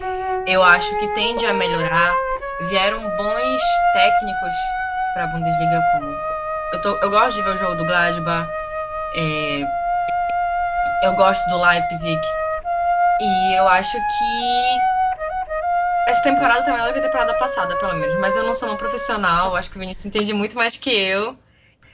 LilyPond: \new Staff \with { instrumentName = "flute" } { \time 4/4 \tempo 4 = 100 fis'4 gis'4 ais'4 c''4 | cis''4 dis''4 f''4 fis''4~ | fis''4 f''4 dis''2~ | dis''1 |
f''1 | dis''4 f''4 fis''4 gis''4 | fis''4~ fis''16 dis''16 fis''16 dis''16 f''2 | dis''4 cis''4 c''4 cis''4 | }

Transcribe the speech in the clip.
Eu acho que tende a melhorar. Vieram bons técnicos para a Bundesliga, como eu, tô, eu, gosto de ver o jogo do Gladbach, é, eu gosto do Leipzig e eu acho que essa temporada tá melhor que a temporada passada, pelo menos. Mas eu não sou uma profissional, acho que o Vinícius entende muito mais que eu.